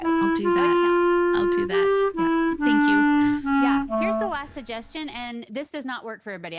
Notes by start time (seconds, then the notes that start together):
0.00 E4
0.41 F4
1.69 G4
2.13 E4
2.57 D4
3.41 C#4
3.87 A3